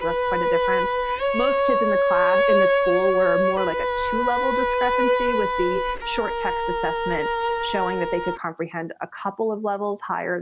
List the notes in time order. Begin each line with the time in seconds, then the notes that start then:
0.00 B4
1.19 C#5
3.56 B4
6.01 A#4